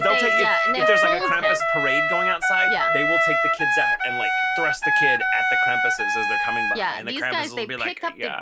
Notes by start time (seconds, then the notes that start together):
0.00 E5
0.79 D#5
1.19 C#5
1.41 D#5
1.59 E5
2.41 F#5
2.79 E5
3.58 G#5
3.99 F#5
4.81 G#5
5.19 F#5
5.97 G#5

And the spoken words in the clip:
They'll they- take if- yeah, if, they there's like a Krampus him. parade going outside. Yeah. they will take the kids out and like thrust the kid at the Krampuses as they're coming by. Yeah, and the these Krampus guys will they be pick like, up yeah.